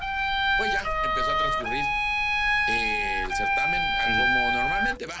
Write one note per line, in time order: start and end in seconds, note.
0.00 0.82 G5
0.84 1.64 D#5
1.64 3.28 G#5
3.30 4.94 G5